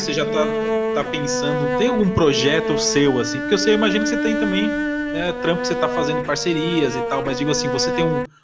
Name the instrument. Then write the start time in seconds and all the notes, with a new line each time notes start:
cello
0.00 A3
1.04 B3
2.04 A3
3.04 D4
5.25 B3
6.25 A#3
7.28 B3